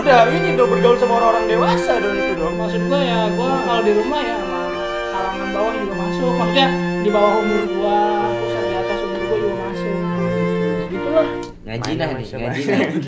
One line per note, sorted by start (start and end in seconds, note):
0.00 0.63 E3
0.00 1.18 G4
0.00 4.12 C5
0.00 0.57 G5
0.57 0.92 F3
0.57 1.75 A5
0.93 1.21 G3
1.19 1.50 A3
1.19 2.07 F4
1.50 1.80 F3
1.77 2.38 C4
1.77 2.36 G5
2.09 2.39 E4
2.36 3.56 F3
2.36 5.32 F4
2.36 4.71 A5
3.58 3.83 F4
3.83 4.12 E4
4.12 4.40 D4
4.12 5.30 D5
4.40 4.69 C4
4.73 5.32 A#3
4.73 5.90 G5
5.32 5.90 C4
5.32 5.88 E4
5.32 7.67 C5
5.88 7.09 F3
5.88 10.59 F4
5.88 7.07 A5
7.07 7.66 A3
7.07 7.66 F5
7.66 9.13 A#3
7.66 10.01 A#4
7.66 9.72 D5
9.15 9.71 A#2
9.71 10.89 F3
9.71 10.90 C5
10.01 10.15 A4
10.15 10.30 G4
10.30 10.89 A4
10.60 10.90 D#4
10.90 11.49 A#2
10.90 11.51 D4
10.90 11.50 F4
10.90 11.52 A#4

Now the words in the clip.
udah ini dong bergaul sama orang-orang dewasa dong itu dong Maksud gua ya, gua kalau di rumah ya sama kalangan bawah juga masuk. Maksudnya di bawah umur gua, terus di atas umur gua juga masuk. oh gitu Gitulah. Ngaji dah nih, ngaji.